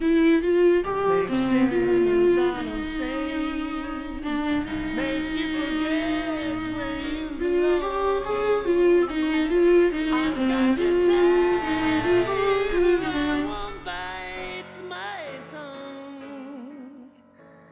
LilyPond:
\new Staff \with { instrumentName = "viola" } { \time 4/4 \tempo 4 = 142 e'4 f'4 g'4 c'4 | f'2 dis'2~ | dis'2 d'4 dis'4~ | dis'1~ |
dis'4. f'4 g'4 gis'8~ | gis'8 f'4 dis'4 f'4 dis'8~ | dis'8 c'4 f'2 dis'8~ | dis'8 f'8 g'4 f'8. dis'16 d'4 | }